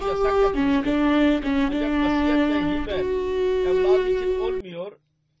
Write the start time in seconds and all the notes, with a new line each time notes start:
0.00 G4
0.54 C#4
0.84 D4
1.43 C#4
1.70 D4
2.90 F#4